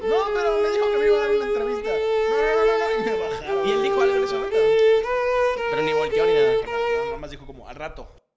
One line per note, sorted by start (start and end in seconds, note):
0.00 0.25 A4
0.25 1.82 G#4
1.82 3.41 A4
3.46 4.51 G4
4.51 5.03 A4
5.03 5.56 B4
5.56 6.09 A#4
6.10 6.63 A4
6.65 7.19 A#4